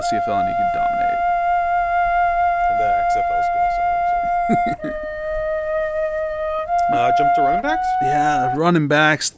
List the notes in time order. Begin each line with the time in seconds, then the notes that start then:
0.00 F5
4.77 D#5
6.65 F5
7.61 F#5